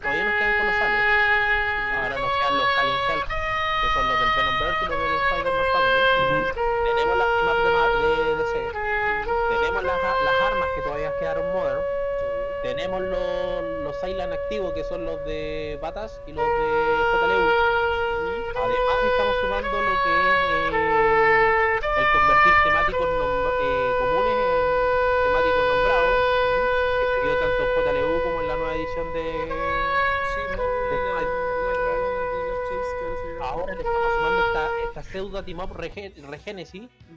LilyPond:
\new Staff \with { instrumentName = "oboe" } { \time 4/4 \tempo 4 = 55 gis'2 cis''4 dis''4~ | dis''8 cis''8 c''4 ais'2 | gis'8 ais'8 c''4 cis''2~ | cis''2. ais'4~ |
ais'4 b'4 cis''4 a'4 | d''4 b'2.~ | b'2. cis''4 | b'2. ais'4 | }